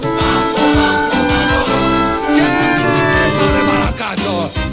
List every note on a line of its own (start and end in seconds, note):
0.00 0.56 C#4
0.00 0.56 E4
0.00 1.10 A4
0.00 0.55 E5
0.55 1.11 D4
0.55 1.66 D4
0.55 1.10 F#5
1.10 1.65 B3
1.10 1.65 B4
1.10 1.65 G5
1.65 2.21 C#4
1.65 2.21 E4
1.65 2.77 A4
1.65 2.21 E5
2.21 2.49 D4
2.21 2.81 D4
2.21 2.49 F#5
2.50 2.77 E4
2.50 2.80 G5
2.78 3.36 D3
2.78 3.33 F#4
2.78 3.87 D5
2.78 3.34 A5
3.33 3.87 G3
3.33 3.87 D4
3.33 3.87 B5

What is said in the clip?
Και πάμε παρακάτω